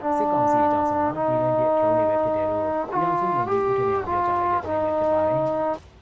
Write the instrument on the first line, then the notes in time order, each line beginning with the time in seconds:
trombone
0.00 D4
1.14 D#4
2.91 F4
3.47 G4
4.05 F4
4.64 D#4